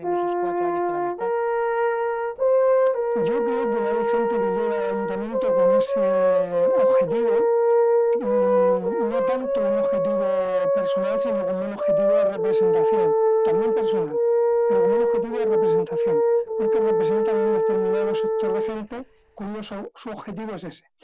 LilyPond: \new Staff \with { instrumentName = "horn" } { \time 4/4 \tempo 4 = 102 f'2 ais'2 | c''4 ais'2.~ | ais'4 c''4 cis''4 c''4 | ais'2 b'4 ais'8 c''8 |
cis''1 | d''4 a'2. | ais'2 a'4 ais'4 | a'1 | }